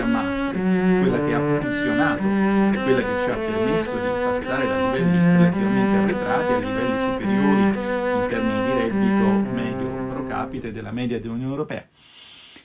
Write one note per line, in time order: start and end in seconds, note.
0.00 0.55 C#4
0.55 1.08 F#3
1.08 1.62 D3
1.62 2.17 D4
2.18 2.74 G3
2.75 3.01 C4
3.01 3.29 B3
3.34 3.85 A3
3.85 4.41 B3
4.44 4.98 C4
4.98 5.53 F3
5.53 6.08 G3
6.11 6.63 B3
6.63 7.18 C4
7.23 7.74 G3
7.74 8.30 B3
8.32 8.87 C4
8.90 9.43 G3
9.43 10.54 C3